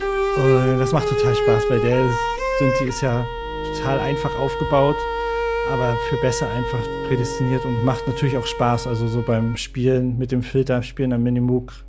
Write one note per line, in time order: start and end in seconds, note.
0.00 0.96 G4
0.98 1.91 G#4
1.91 2.38 A#4
2.38 2.86 C5
2.88 9.57 A#4